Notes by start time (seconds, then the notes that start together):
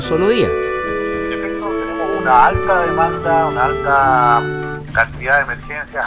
0.00 B3 F#4 B4 D5
0.41 A3
0.83 G#3 E4
1.62 A3 A4 C#5
2.03 G3
2.41 F#3 F#4 D5
2.81 E3
3.20 D3 G4 E5
3.59 C#3
4.00 D3 F#4 F#5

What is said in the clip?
solo día. En efecto, tenemos una alta demanda, una alta cantidad de emergencias